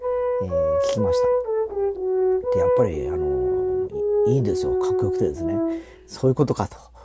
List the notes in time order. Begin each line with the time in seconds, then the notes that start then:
0.00 B4
0.48 C#5
0.97 B4
1.44 A4
1.70 G4
1.95 F#4
2.43 B4
2.92 F#4
3.91 G#4
4.38 F#4
5.35 E4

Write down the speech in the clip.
えー聞きました。で、やっぱり、あの、いいんですよ。かっこよくてですね。そういうことかと